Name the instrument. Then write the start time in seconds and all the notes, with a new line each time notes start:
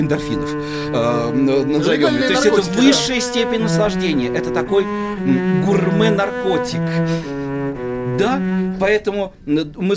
cello
0.00 D3
2.08 D4
2.58 A#3
3.09 B3
3.59 E3
3.86 F#3
4.15 B2
4.66 G#3
5.16 F#3
5.68 E3
6.20 B3
6.71 E3
7.23 C#3
7.75 B2
8.30 F#3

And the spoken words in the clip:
эндорфинов. Э, н- назовем. То есть это наркотики, да. высшая степень наслаждения. Это такой гурме-наркотик. Да, поэтому н- мы